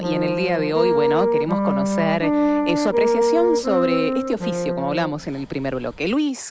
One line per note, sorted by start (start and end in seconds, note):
0.00 0.72 F3
0.72 1.45 A#3
1.47 2.19 G3
2.19 2.91 D4
2.91 3.62 A#3
3.62 4.35 C4
4.39 5.12 F3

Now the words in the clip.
y en el día de hoy, bueno, queremos conocer eh, su apreciación sobre este oficio, como hablamos en el primer bloque. Luis,